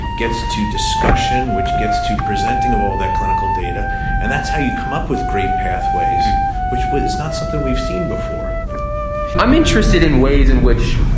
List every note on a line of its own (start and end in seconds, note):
0.00 0.72 A#5
0.73 1.08 A5
1.08 1.44 G5
1.45 2.17 F5
2.18 2.88 G5
2.88 3.61 A5
3.61 5.06 G5
5.09 5.79 F#5
5.79 6.51 G5
6.51 7.23 F#5
7.23 8.66 E5
8.66 10.11 D5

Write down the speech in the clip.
gets to discussion, which gets to presenting of all that clinical data. And that's how you come up with great pathways, hmm. which is not something we've seen before. I'm interested in ways in which